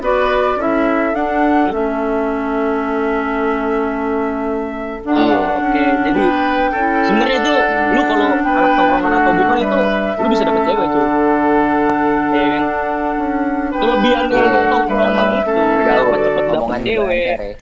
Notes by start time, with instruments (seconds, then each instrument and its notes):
0.00 bassoon B3, clarinet F#4, oboe B4, flute D5
0.55 bassoon C#4, clarinet E4, oboe A4, flute E5
1.13 bassoon D4, clarinet D4, flute F#5
1.71 bassoon A3, clarinet C#4, flute E5
5.04 clarinet D4, bassoon D4, flute F#5
5.60 bassoon C#4
6.13 bassoon B3, oboe B4, flute G5
6.71 bassoon C#4, clarinet E4, oboe A4
7.28 clarinet D4, bassoon D4, flute F#5
8.16 bassoon C#4
8.43 bassoon B3, oboe B4, flute G5
9.01 bassoon A3, oboe F#4, flute F#5
9.58 bassoon G3, oboe B4, flute E5
10.16 bassoon A3, clarinet C#4, oboe A4
10.73 bassoon D3, clarinet D4, flute F#5
12.58 bassoon D4
13.17 bassoon C#4
13.70 bassoon B3, oboe B4, flute G5
14.29 bassoon A3, oboe F#4, flute F#5
14.87 bassoon G3, oboe B4, flute E5
15.44 bassoon A3, clarinet C#4, oboe A4
15.99 bassoon D3, clarinet F#4, flute D5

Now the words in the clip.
Mm. Oh, Iya. oke. Jadi sebenarnya itu Hmm. lu kalau anak tongkrongan atau Hmm. bukan itu lu bisa dapet cewek, cuy. Iya kan? Kelebihannya Iya, anak tongkrongan itu bergaul, kenapa cepet dapet cewek? ya.